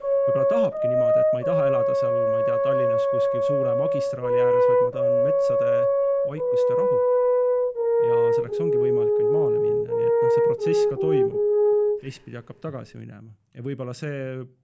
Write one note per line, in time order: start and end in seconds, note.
0.00 0.71 C#5
0.71 1.41 D#5
1.41 4.21 C#5
4.21 4.91 B4
4.93 6.34 C#5
6.36 7.75 B4
7.75 8.45 A#4
8.48 9.88 G#4
9.88 10.58 A#4
10.58 10.93 G#4
10.95 11.30 G4
11.30 12.01 G#4